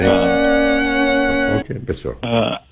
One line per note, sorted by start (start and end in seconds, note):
0.00 1.62 A#3
0.00 1.62 C#4
0.00 0.82 D5
0.00 1.62 F#5
0.83 1.62 C#5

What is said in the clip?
یعنی اوکی بسیار.